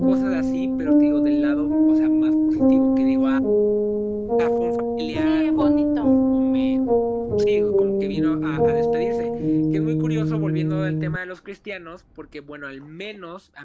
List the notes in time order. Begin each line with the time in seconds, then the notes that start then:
0.00 C4
0.86 D4
1.69 D#4
2.59 C4
3.42 G#3
4.28 A#3
5.14 D#4
5.59 D4
6.02 C4
6.86 A#3
7.30 G#3
7.70 G3
8.13 D#3
8.57 A#3
9.39 D#3